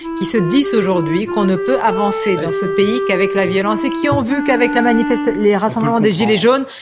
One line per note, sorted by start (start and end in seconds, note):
0.00 0.30 E4
0.33 0.60 F4
0.60 0.90 G4
0.90 1.21 E4
1.24 1.52 F4
1.52 1.82 G4
1.83 2.44 A4
2.44 3.61 G4
3.61 4.21 E4
4.27 5.48 D4